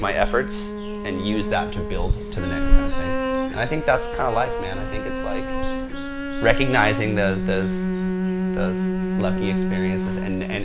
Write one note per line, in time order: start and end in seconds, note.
0.01 2.36 G#3
2.38 2.90 C#4
2.90 3.49 C4
3.53 4.71 A#3
4.71 5.88 C4
5.91 7.03 C#4
7.03 10.56 F#3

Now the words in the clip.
my efforts and use that to build to the next kind of thing? And I think that's kind of life, man. I think it's like recognizing those those those lucky experiences and and,